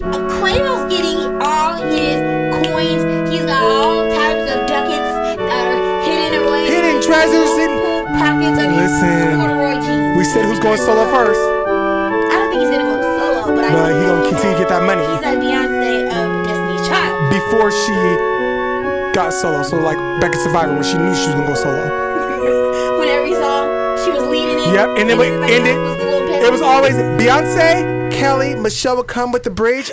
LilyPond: <<
  \new Staff \with { instrumentName = "clarinet" } { \time 4/4 \tempo 4 = 67 fis'2 b'2 | cis''4. d''16 e''16 d''2 | cis''4 fis''2 a''4~ | a''4 g''8 a''8 g''4 fis''4 |
e''4 fis''4 gis''4 a''4~ | a''4 gis''8 fis''8 gis''4 fis''4~ | fis''4 dis''4 e''4 dis''4 | cis''2 b'2 | }
  \new Staff \with { instrumentName = "flute" } { \time 4/4 cis'2 fis'4 e'4~ | e'2 a'4 b'4 | a'1 | d''4. cis''8 b'4 a'8 b'8 |
cis''4 fis'4 cis''2~ | cis''2~ cis''8 b'8 ais'4 | cis''4 b'4 cis''4 b'4~ | b'4 ais'4 fis'2 | }
  \new Staff \with { instrumentName = "clarinet" } { \time 4/4 a2. gis4 | a4 b4 fis'4 e'4~ | e'4 d'2~ d'8 e'8 | fis'4 e'4 d'8 e'8 fis'8 g'8 |
a'4 d'8 b'8 gis'2 | fis'2 f'4 cis'4 | fis'1 | gis'4 fis'8 e'8 dis'2 | }
  \new Staff \with { instrumentName = "tuba" } { \time 4/4 fis2 dis4 e4 | a4 gis4 fis4 gis4 | a4 d2 d'8 cis'8 | b8 a8 g8 a8 b8 cis'8 d'4 |
cis'4 b4 f4 fis8 gis8 | a8 b8 cis'4 cis4 fis4 | ais4 b4 ais4 b4 | e4 fis4 b,2 | }
>>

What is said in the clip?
Uh, Quavo's getting all his coins. He's got all types of ducats that are hidden away. in Hidden his treasures in- pockets of Listen. his corduroy jeans. We said who's going solo look, first. I don't think he's gonna go solo, but I But think he gonna continue has- to get that money. He's that Beyonce of Destiny's Child. Before she got solo. So like back at Survivor when she knew she was gonna go solo. Whenever he saw she was leading it. Yep. And then we everybody ended. else was the little It was always Beyonce, Kelly, Michelle would come with the bridge,